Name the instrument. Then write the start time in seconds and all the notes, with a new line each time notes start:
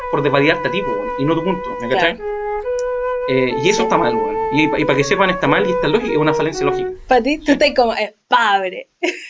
flute
0.00 B4
2.18 G#4
2.63 B4
3.49 A4
4.78 B4
4.99 C#5
5.44 B4
5.87 A#4
5.99 G#4
6.06 A#4
6.51 F#4